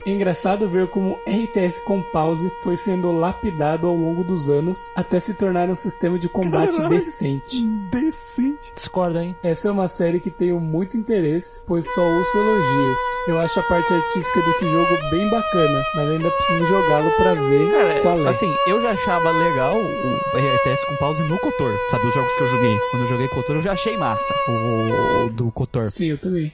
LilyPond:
\new Staff \with { instrumentName = "violin" } { \time 4/4 \tempo 4 = 76 ais'1~ | ais'1~ | ais'1~ | ais'2. b'4~ |
b'4 ais'4 b'8 cis''8 dis''4~ | dis''8 cis''8 b'8 a'8 gis'4 cis''4 | b'4 cis''2 b'4~ | b'2 cis''4. b'8 | }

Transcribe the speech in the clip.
É engraçado ver como RTS com pause foi sendo lapidado ao longo dos anos até se tornar um sistema de combate Caralho. decente. Decente. Discordo, hein? Essa é uma série que tenho muito interesse, pois só ouço elogios. Eu acho a parte artística desse jogo bem bacana, mas ainda preciso jogá-lo pra ver Cara, qual é. assim, eu já achava legal o RTS com pause no Kotor. Sabe, os jogos que eu joguei. Quando eu joguei Kotor, eu já achei massa. O do Kotor. Sim, eu também.